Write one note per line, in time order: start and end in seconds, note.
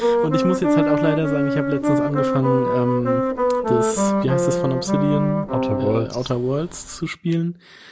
0.00 0.29 A#3
0.29 0.59 C4
0.62 1.21 D4
1.21 1.81 C#4
1.81 2.11 D4
2.14 2.41 C4
2.41 3.02 B3
3.04 3.34 C4
3.36 3.63 B3
3.63 3.93 A3
3.95 4.25 G3
4.26 4.85 F3
4.85 5.46 G3
5.47 6.07 C3